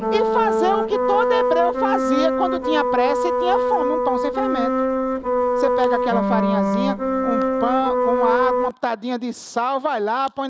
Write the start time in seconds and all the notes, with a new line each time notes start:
0.00 A3
0.90 B3
1.73 C4
2.60 B3
4.32 C4
5.23 B3
6.09 G3
6.97 C4
7.83 B3